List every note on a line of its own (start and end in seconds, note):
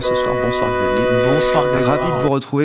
0.00 2.28 B3
0.00 2.28 F#4
0.00 2.28 B4
0.00 2.28 D#5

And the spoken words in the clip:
ce soir. Bonsoir Xavier. Bonsoir Grégoire. Ravi de vous retrouver.